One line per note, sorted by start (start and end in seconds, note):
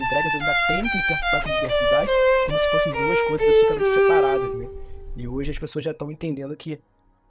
0.00 0.40 A5
0.40 0.82 F5
0.84 1.22 G5
1.22 1.43 F5
1.45 1.67 D#5
1.68 2.06 D5
2.06 2.48 C5
2.49 2.92 D5
2.93 3.36 A#4
3.38 3.78 A4
3.78 4.62 G4